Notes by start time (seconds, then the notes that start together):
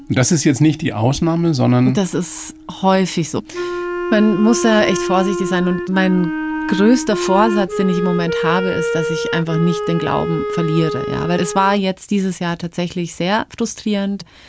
0.00 D#4
3.53 F4
5.90 D#4
7.07 F4
7.67 G#4
8.25 A#4
9.47 G#4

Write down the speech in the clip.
Das ist jetzt nicht die Ausnahme, sondern. Das ist häufig so. Man muss da echt vorsichtig sein und mein größter Vorsatz, den ich im Moment habe, ist, dass ich einfach nicht den Glauben verliere. Ja, weil es war jetzt dieses Jahr tatsächlich sehr frustrierend,